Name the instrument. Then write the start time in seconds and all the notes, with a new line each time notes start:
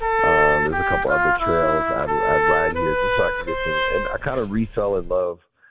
oboe
0.00 A4
0.71 G4
1.07 F4
1.38 E4
2.06 A4
2.74 B4
3.46 C5